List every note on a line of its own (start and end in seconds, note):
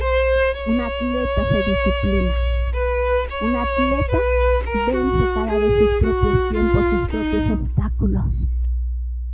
0.00 0.54 C5
0.54 2.72 C#5
2.73 3.27 B4
3.30 4.08 C#5
4.08 4.63 B4
4.65 4.92 A#4
4.92 5.47 F#4
5.48 6.03 G#4
6.03 6.54 F#4
6.54 7.08 F4
7.10 7.65 D#4